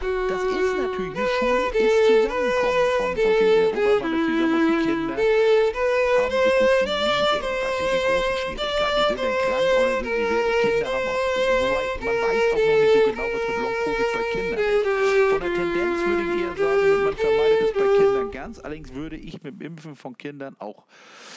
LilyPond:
\new Staff \with { instrumentName = "violin" } { \time 4/4 \tempo 4 = 105 fis'2 b'4 a'4 | b'4. a'4 gis'8 e'4~ | e'4 a'4 b'4 c''4 | d''4 c''2 d''4 |
c''4. ais'4. c''4~ | c''4 ais'4 a'4 ais'4~ | ais'4. gis'8 g'4 f'4~ | f'4 g'4 a'4 g'4 | }